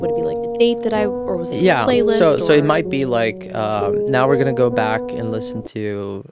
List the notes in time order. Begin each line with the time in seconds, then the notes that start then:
0.00 A#3
0.94 B3
1.91 G#3
2.83 F#3
3.78 G#3
4.24 A#3
4.70 B3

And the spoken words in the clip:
Would it be like a date that I or was it yeah playlist? so so it might be like um, now we're gonna go back and listen to